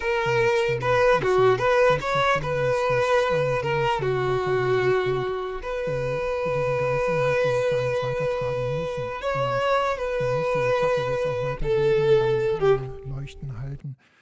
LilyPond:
\new Staff \with { instrumentName = "violin" } { \time 4/4 \tempo 4 = 150 ais'2 b'4 fis'4 | b'4 cis''4 b'2~ | b'4 ais'4 fis'2~ | fis'2 b'2~ |
b'1~ | b'2. cis''4~ | cis''4 b'2.~ | b'4 a'2~ a'8 g'8 | }